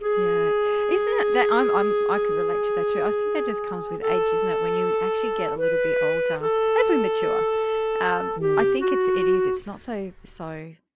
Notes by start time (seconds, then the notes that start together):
0.00 G#4
4.00 A4
5.57 B4
6.40 A4
8.40 G4
8.78 F#4